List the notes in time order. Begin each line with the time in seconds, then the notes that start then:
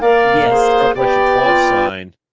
0.00 A#3 A#4 D5 F5
0.49 G#4 C5
0.95 B3 G4 D5 G5
1.44 F4